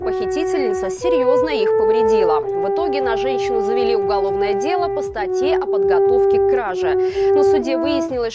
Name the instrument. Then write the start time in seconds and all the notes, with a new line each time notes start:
horn
0.00 F#4
1.01 B4
1.49 A4
2.43 G4
5.17 F#4
5.64 G4
6.66 F#4
7.12 G4
7.61 E4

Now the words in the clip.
похитительница серьезно их повредила. В итоге на женщину завели уголовное дело по статье о подготовке к краже. На суде выяснилось,